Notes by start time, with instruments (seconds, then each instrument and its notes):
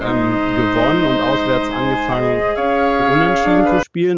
0.00 bassoon G#3, clarinet D#4, oboe C5, flute D#5
1.71 flute G#5
2.13 clarinet G#4, flute D#5
2.55 bassoon C#4, oboe C#5, flute F5
3.43 bassoon D4
3.64 oboe B4